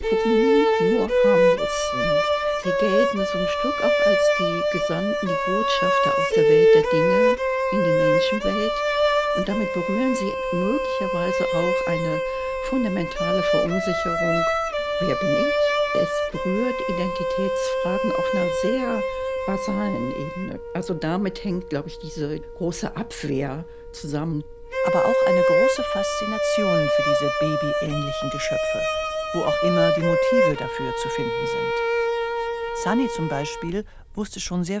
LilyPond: \new Staff \with { instrumentName = "violin" } { \time 4/4 \tempo 4 = 57 a'4 b'8 d''4 cis''8 d''4~ | d''4 cis''4 a'8 b'8 c''4 | d''4 c''2.~ | c''8 d''8 e''4 d''4. c''8~ |
c''2.~ c''8 ais'8~ | ais'2.~ ais'8 c''8~ | c''8 d''2 dis''4. | d''8 c''8 ais'2. | }